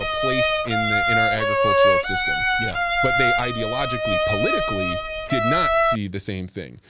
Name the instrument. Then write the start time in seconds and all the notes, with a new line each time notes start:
violin
0.00 D#5
0.69 F5
1.39 C#5
2.03 F#5
2.74 F5
3.41 D#5
5.29 E5